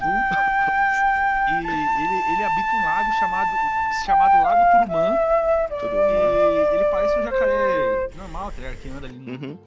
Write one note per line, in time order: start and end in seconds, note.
0.00 1.62 G5
1.63 4.06 A5
4.06 4.44 G5
4.44 4.84 F5
4.88 5.69 E5
5.69 7.30 D5
7.30 8.11 C5